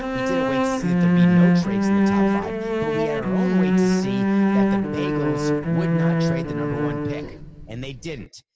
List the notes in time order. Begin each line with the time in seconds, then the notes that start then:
0.00 C4
0.81 F3
1.64 G3
2.43 A3
3.24 F#3
4.03 G3
4.82 D3
5.64 E3
6.43 D3